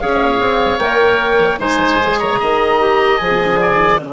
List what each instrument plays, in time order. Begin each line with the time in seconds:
0.00 bassoon C#4, clarinet G#4, oboe C#5, flute F5
0.40 bassoon C4
0.78 bassoon A#3, clarinet A#4, flute G5
1.59 bassoon G#3, clarinet D#4, oboe C5, flute G#5
2.02 clarinet G#4
2.19 oboe C#5, flute A#5
2.39 bassoon D#3, oboe D#5
2.79 clarinet G4
3.17 bassoon F3, clarinet G#4, flute G#5
3.61 oboe D5